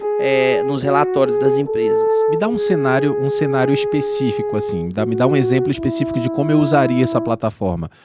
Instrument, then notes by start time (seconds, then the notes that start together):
horn
0.00 G#4
0.83 F#4
1.22 G#4
1.65 A4
2.43 G#4
4.96 F#4
5.72 E4